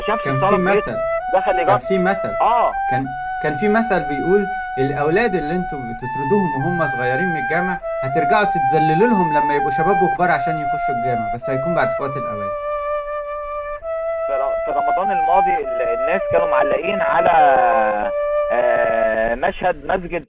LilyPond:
\new Staff \with { instrumentName = "flute" } { \time 4/4 \tempo 4 = 100 d''4. e''8 fis''4 e''4~ | e''8 g''8 fis''2.~ | fis''2 a''4 g''4~ | g''4 e''8 f''8 g''4 a''4 |
g''4 f''2 e''4 | d''2. e''4~ | e''8 f''8 g''4 e''4 d''4 | e''4 c''4 d''4 e''4 | }